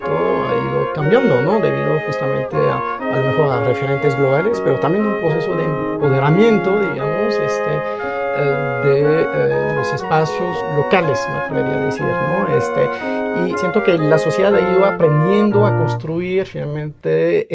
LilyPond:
<<
  \new Staff \with { instrumentName = "trumpet" } { \time 4/4 \tempo 4 = 120 cis''2 fis''4 dis''4~ | dis''4 cis''4 dis''4 f''4~ | f''4 dis''2. | f''2 dis''2 |
f''2 fis''4 gis''4 | ais''2 gis''4 fis''4 | gis''4 fis''2 f''4 | dis''4 f''4 d''4 ais'4 | }
  \new Staff \with { instrumentName = "horn" } { \time 4/4 gis'4 ais'8 c''8 cis''2 | c''4 ais'4 gis'2 | ais'2 gis'2~ | gis'4. ais'8 c''2 |
cis''2. b'4 | ais'8 b'8 cis''2 gis'4 | c''4 cis''4 gis'4. ais'8 | c''2 ais'4 f'4 | }
  \new Staff \with { instrumentName = "trombone" } { \time 4/4 f'2 ais'4 gis'4~ | gis'4 f'4 dis'4 cis'4~ | cis'2 c'8 ais8 c'4 | cis'2 gis'2~ |
gis'2 cis'4 dis'8 f'8 | fis'2 f'4 dis'4 | f'2 dis'4 f'8 g'8 | gis'4 a'4 f'4 d'4 | }
  \new Staff \with { instrumentName = "tuba" } { \time 4/4 cis'8 c'8 ais4 fis4 gis4~ | gis4 ais4 c'4 cis'4 | ais4 fis4 gis8 fis8 f8 dis8 | cis8 dis8 f8 fis8 gis2 |
cis'4 b4 ais4 gis4 | fis8 gis8 ais8 b8 cis'4 c'4 | f4 ais4 c'4 cis'4 | gis4 f4 ais4 ais,4 | }
>>